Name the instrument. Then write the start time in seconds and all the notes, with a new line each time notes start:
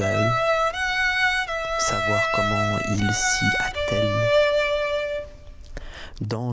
violin
0.00 E5
0.73 F#5
1.47 E5
2.98 F#5
3.74 D5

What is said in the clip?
à eux, savoir comment ils s'y attellent. Dans